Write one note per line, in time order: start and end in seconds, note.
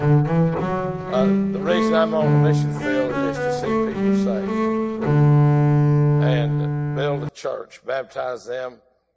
0.00 0.26 D3
0.26 0.54 E3
0.60 1.11 F#3
1.11 1.67 G3
1.68 2.21 A3
2.21 2.78 D3
2.81 3.09 D4
3.10 3.35 C#4
3.35 3.63 B3
3.64 3.92 A3
3.93 4.47 G3
4.47 5.03 A3
5.04 7.28 D3